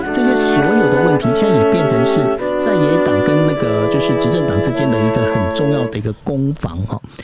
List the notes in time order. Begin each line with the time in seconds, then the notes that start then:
0.00 A3 D4 F#4 F#5
0.63 B3 G#4
1.20 A3 C#4 A4 E5
1.79 G4
2.36 B3 D4 F#4 D5
3.55 E3 E4 G#4
4.73 A3 A4 C#5